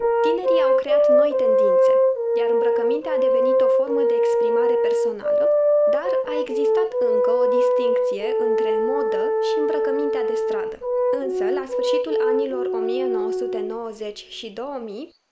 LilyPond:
\new Staff \with { instrumentName = "horn" } { \time 4/4 \tempo 4 = 139 ais'4 c''4 d''4 c''4~ | c''4 ais'2 c''4~ | c''4 ais'2. | d''2 c''8 b'8 a'4 |
b'2. a'4~ | a'1~ | a'4 b'4 fis'4 b'4 | a'4 fis'2. | }